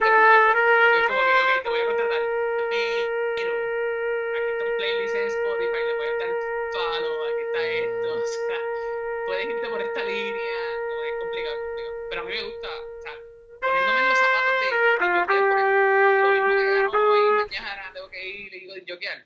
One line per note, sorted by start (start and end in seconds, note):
0.00 0.54 A4
0.54 1.08 A#4
1.09 1.64 C5
1.65 13.62 A#4
13.62 14.71 C5
14.71 14.98 A#4
15.00 15.27 F4
15.28 16.91 G4
16.93 17.47 G#4